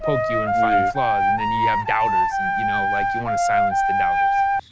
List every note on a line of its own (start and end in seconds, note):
0.00 0.46 D#5
0.46 0.92 F5
0.94 1.37 G5
1.37 1.83 A#5
1.84 2.31 A5
2.31 3.23 G5
3.23 3.70 F5
3.70 4.59 G5